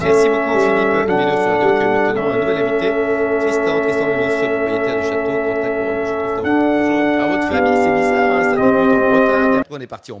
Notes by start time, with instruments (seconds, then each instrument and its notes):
0.00 tuba A3, trombone C#4, horn A4, trumpet E5
0.53 tuba G3
1.06 tuba F#3, trombone D4, trumpet F#5
1.60 tuba G3
2.14 tuba A3, trombone C#4, trumpet E5
6.42 tuba D4, trombone D4, trumpet F#5
7.48 tuba B3, horn G4, trumpet F5
8.56 trombone C4, tuba C4, trumpet D#5